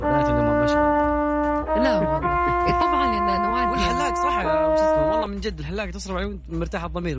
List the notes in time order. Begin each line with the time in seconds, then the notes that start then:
0.02 D4
1.66 D#4
2.22 F4
4.43 D#4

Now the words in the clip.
البنات عندهم مشغل الظاهر. لا والله. طبعا لأن نوادي والحلاق صح وش اسمه؟ والله من جد الحلاق تصرف عليه مرتاح الضمير